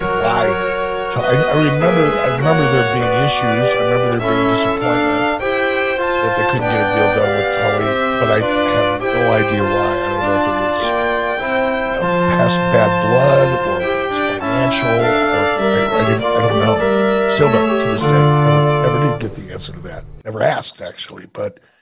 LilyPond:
<<
  \new Staff \with { instrumentName = "violin" } { \time 4/4 \tempo 4 = 100 cis''2 dis''4 e''4 | fis''4 d''2 e''4 | f''4 g''4 a''4 g''4 | f''4 e''4 d''4 g''4 |
a''2 g''2 | a''2. g''4 | a''8 g''8 f''4 e''4 d''4 | e''2 d''2 | }
  \new Staff \with { instrumentName = "clarinet" } { \time 4/4 ais'2 b'2 | cis''4 b'2 a'4~ | a'4 c''2 d''4~ | d''4 c''4 b'4 c''4~ |
c''4 d''2 c''4~ | c''2.~ c''8 d''8 | e''4. d''4 cis''8 d''4~ | d''4 cis''4 a'2 | }
  \new Staff \with { instrumentName = "trombone" } { \time 4/4 fis'2. gis'4 | fis'2 g'4 e'4 | d'4 g'4 f'4 d'4 | g'2 f'4 g'4 |
f'2. e'4 | f'2. g'4 | e'4 a'4 ais'8 a'16 g'16 f'8 g'16 a'16 | ais'4 a'8 g'8 f'2 | }
  \new Staff \with { instrumentName = "double bass" } { \time 4/4 fis2 b4 ais8 gis8 | ais4 b2 cis'4 | d'4 e'4 f'4 b4~ | b4 c'4 d'4 e'4 |
f'4 d'4 ais4 c'4 | f2 f'4 e'8 d'8 | cis'4 d'4 g8 a8 ais8 a8 | g4 a4 d2 | }
>>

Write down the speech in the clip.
why I, I remember I remember there being issues. I remember there being disappointment that they couldn't get a deal done with Tully, but I have no idea why. I don't know if it was, you know, past bad blood or if it was financial or I, I didn't I don't know. Still don't to this day. Never never did get the answer to that. Never asked actually, but